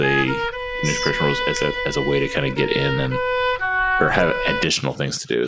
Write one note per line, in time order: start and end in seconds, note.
0.01 0.26 G#4
0.26 0.52 A#4
0.52 2.56 B4
2.56 3.08 A#4
3.10 3.59 B4
3.59 4.11 F#4
4.15 4.66 B4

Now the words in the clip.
a suppression rules as a as a way to kind of get in and or have additional things to do.